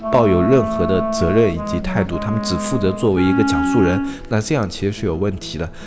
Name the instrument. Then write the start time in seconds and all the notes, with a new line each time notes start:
clarinet
0.00 A3
1.54 G#3
1.81 F#3
2.07 G#3
3.12 C#4